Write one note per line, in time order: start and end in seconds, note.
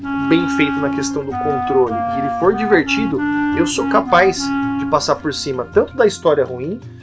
0.00 1.24 C#4
1.29 1.86 B3
1.86 2.48 A#3
2.49 2.80 B3
2.83 3.14 C#4
3.14 3.73 D4
3.73 4.03 C#4
4.03 4.34 B3
4.35 4.97 C#4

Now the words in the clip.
bem feito na questão do controle e ele for divertido, eu sou capaz de passar por cima tanto da história ruim